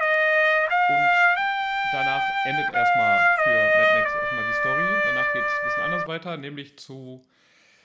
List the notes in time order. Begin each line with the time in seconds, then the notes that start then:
0.00 D#5
0.69 F5
1.36 G5
2.73 F5
3.37 D#5
4.04 D5